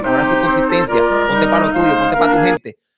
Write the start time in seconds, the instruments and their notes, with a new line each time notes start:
0.00 bassoon C3, clarinet D#4, oboe G4, flute C5
0.45 bassoon C4
0.67 oboe A4
0.87 bassoon A#3, clarinet F4, oboe A#4, flute D5
1.09 bassoon G#3
1.28 bassoon G3, clarinet D#4, flute D#5
1.71 bassoon G#3, oboe C5, flute F5
2.13 bassoon A#3, clarinet D4, oboe A#4
2.36 oboe G#4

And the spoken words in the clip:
mejora su consistencia, ponte para lo tuyo, ponte para tu gente,